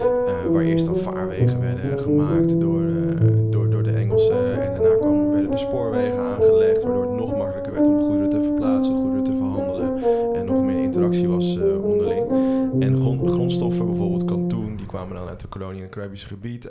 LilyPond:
\new Staff \with { instrumentName = "tuba" } { \time 4/4 \tempo 4 = 132 b4 e4 fis4 b,4 | cis8 d8 e2 a,4~ | a,4 a8 b8 cis'8 a8 d'4 | cis'4 b4 a4 b4 |
cis'4 d'2 c'4~ | c'4 cis'8 c'8 ais4 c'4 | f4. g8 gis8 ais8 c'4 | c4 f2. | }